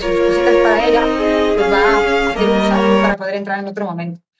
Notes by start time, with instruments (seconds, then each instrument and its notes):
0.00 cello A#3, viola F4, violin A#4 C#5
0.78 cello C4, viola D#4, violin D#5
1.17 violin G#4
1.57 cello C#4, viola C#4, violin F5
2.34 cello G3, viola A#3, violin A#4 D#5
2.73 violin C#5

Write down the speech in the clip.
sus cositas para ella, pues va a hacer lucha para poder entrar en otro momento.